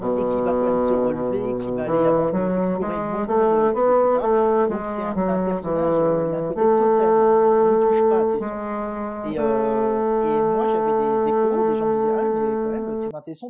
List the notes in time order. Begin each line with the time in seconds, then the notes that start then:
0.00 B2
1.85 E3
2.32 F#3
2.80 G#3
3.27 A3
3.73 B3
4.21 A3
4.68 G#3
5.14 F#3
5.62 E3
6.54 A3
8.39 G#3
9.36 A3